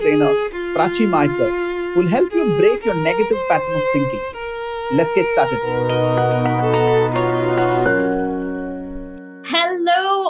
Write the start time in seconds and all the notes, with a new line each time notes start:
0.00 G#4
0.52 F4
2.30 G#4
2.81 A#4
3.32 C5
4.33 A#4
6.61 A4
7.12 F4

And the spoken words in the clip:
trainer, Prachi Mayekar, who will help you break your negative pattern of thinking. Let's get started. Hello,